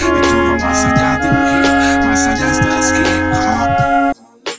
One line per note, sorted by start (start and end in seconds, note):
0.00 0.59 C#4
0.00 0.59 F4
0.00 4.12 G#4
0.00 0.56 C#5
0.59 1.18 G#3
0.59 1.19 C4
0.59 1.18 D#5
1.18 2.37 C#4
1.18 2.07 F5
2.07 2.37 F#5
2.37 3.55 C4
2.37 3.54 D#4
2.37 3.26 G#5
3.28 3.57 F#5
3.54 4.12 C#4
3.54 4.12 F5